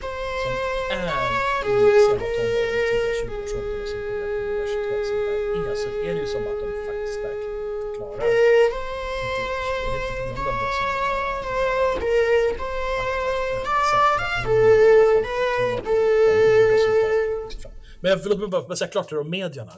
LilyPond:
\new Staff \with { instrumentName = "viola" } { \time 4/4 \tempo 4 = 110 c''2 cis''4 gis'4 | ais'2 gis'2~ | gis'1~ | gis'2. ais'4 |
c''2. cis''4~ | cis''4 c''4 ais'4 c''4~ | c''4 d''4 f''8 a'4. | b'4 a'2. | }